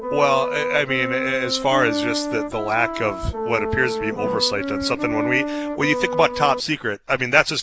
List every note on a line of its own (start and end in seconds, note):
0.00 0.82 B3
0.85 1.67 C4
1.69 2.51 D4
2.51 3.32 E4
3.32 4.14 A3
4.14 4.54 B3
4.54 4.95 C#4
4.97 5.78 D4
5.78 6.60 B3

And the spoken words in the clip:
Well, I mean, as far as just the, the lack of what appears to be oversight on something, when we when you think about top secret, I mean that's as